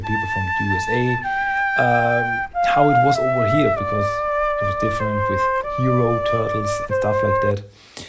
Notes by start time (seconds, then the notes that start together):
0.02 A5
1.23 G5
2.53 F5
3.14 E5
3.76 D5
4.99 C5
5.62 D5
6.89 C5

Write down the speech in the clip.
people from USA, um, how it was over here because it was different with hero turtles and stuff like that.